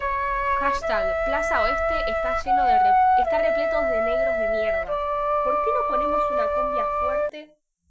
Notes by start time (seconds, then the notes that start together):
0.00 C#5
0.81 E5
2.44 F#5
3.24 E5
4.87 D5